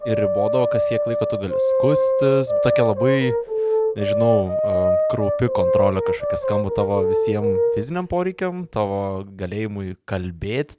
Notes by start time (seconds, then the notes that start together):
0.00 D5
1.48 C5
2.46 D5
2.96 C5
3.20 A#4
3.47 A4
3.98 D5
4.46 D#5
5.18 D5
5.45 C5
5.94 A#4
6.20 D5
6.41 C5
6.67 A#4
6.92 A4
7.40 A#4